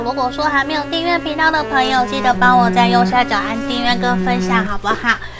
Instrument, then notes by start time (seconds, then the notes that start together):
cello
0.00 C#4
1.56 A3
1.96 G#3
2.32 F#3
3.12 C#4
3.88 F#3